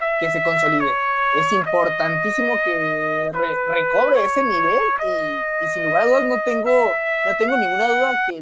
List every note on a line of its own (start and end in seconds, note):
0.00 0.80 E5
0.80 1.62 C#5
1.65 3.31 D#5
3.33 4.14 B4
4.14 4.98 C#5
4.98 6.65 D#5
6.65 7.48 E5
7.48 8.30 F#5